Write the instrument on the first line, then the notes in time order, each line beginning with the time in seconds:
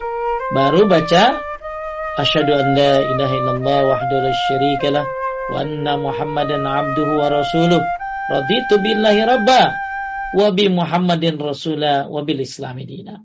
flute
0.00 A#4
0.39 C5
0.78 D5
1.60 D#5
2.39 F5
2.83 D#5
3.18 D5
3.60 D#5
3.99 F5
4.79 C5
5.61 A#4
6.37 D#5
7.17 F5
7.98 G5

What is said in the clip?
Baru baca asyhadu an la ilaha illallah wahdahu la syarikalah wa anna Muhammadan abduhu wa rasuluh. Raditu billahi rabba wa bi Muhammadin rasula wa bil islami dina.